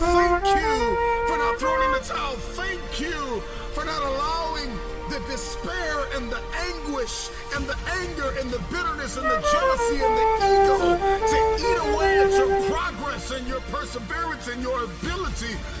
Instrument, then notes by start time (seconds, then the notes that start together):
flute
0.00 F4
0.40 G4
0.61 A4
0.78 A#4
1.60 C5
2.01 A#4
9.21 D#5
9.42 D5
9.60 C5
9.76 A#4
10.00 A4
10.39 G4
10.79 F4
10.99 G4
11.20 A4
11.60 A#4
11.82 G#4
11.99 G4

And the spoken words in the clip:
Thank you for not throwing in the towel. Thank you for not allowing the despair and the anguish and the anger and the bitterness and the jealousy and the ego to eat away at your progress and your perseverance and your ability